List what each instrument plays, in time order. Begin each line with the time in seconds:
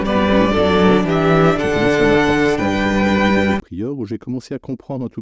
0.00 cello G3, viola B3, violin B4 D5
0.28 viola C#4
0.51 viola D4, violin A4
0.58 cello F#3
1.04 cello E3, violin G4 E5
1.56 cello D3, violin A4 F#5
2.57 cello G3, violin B4 G5